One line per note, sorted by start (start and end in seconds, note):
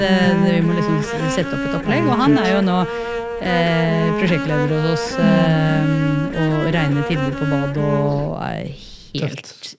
0.00 0.61 G3
0.63 1.03 G#3
1.03 1.19 A#3
1.19 1.40 C4
1.42 1.83 C#4
1.84 2.24 G#3
2.25 2.63 A3
2.63 3.44 A#3
3.45 3.66 B3
3.67 3.87 A#3
3.87 4.28 G#3
4.30 4.49 C#4
4.49 4.69 B3
4.69 5.10 A#3
5.10 5.50 C4
5.50 6.32 C#4
6.34 6.51 D#4
6.51 6.71 E4
6.76 6.92 C#4
6.92 7.12 A#3
7.14 7.32 C4
7.32 7.73 C#4
7.76 8.17 G#3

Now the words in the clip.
Det, det, vi må liksom sette opp et opplegg. Og han er jo nå eh, prosjektleder hos oss eh, og regner tilbud på bad og er helt,